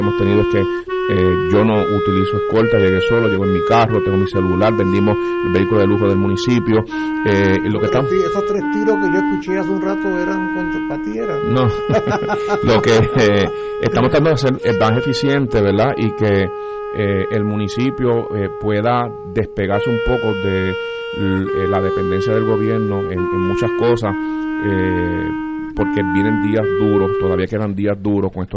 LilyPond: \new Staff \with { instrumentName = "clarinet" } { \time 4/4 \tempo 4 = 70 f'4 fis'4 gis'4 ais'4 | gis'8 fis'8 f'2. | dis'4 gis'4 d'4 dis'4~ | dis'4 gis'2.~ |
gis'4 ais'4 gis'2~ | gis'2. ais'4~ | ais'4 g'2 f'4 | dis'2 d'4 g'4 | }